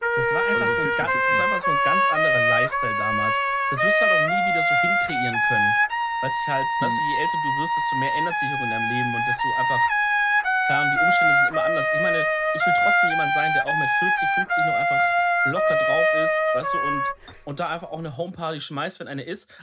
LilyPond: \new Staff \with { instrumentName = "trumpet" } { \time 4/4 \tempo 4 = 112 ais'2 c''4 cis''4 | dis''4 cis''2 dis''4 | f''4. fis''8 gis''4 ais''4~ | ais''2.~ ais''8 gis''8~ |
gis''4. ais''4 gis''4 fis''8~ | fis''8 f''4 dis''2 f''8~ | f''8 g''4 gis''4 g''8 f''4~ | f''4 dis''2 cis''4 | }